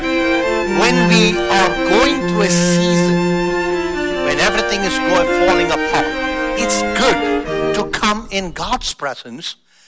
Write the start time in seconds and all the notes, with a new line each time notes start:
0.00 C4 E4 C5 G5
0.21 A#3
0.42 A3 F4 A5
0.65 G3 A#4
0.86 F3 C5
1.11 A4
1.30 A#3 D5 G5
1.75 C4 E4 C5
2.18 F3 F4 A5
3.50 F4
3.72 E4
3.93 D4 D5
4.14 C4
4.39 A#3 G5
4.81 C4 D#4 C5
5.26 D4 F4 F5
5.46 A#4
5.69 D#4 G5
5.93 D4
6.10 C4 C5
6.33 A#3
6.56 G#3 F5
6.99 A#3 D4 A#4
7.21 G#4
7.44 D#3 A#3 G4 D#5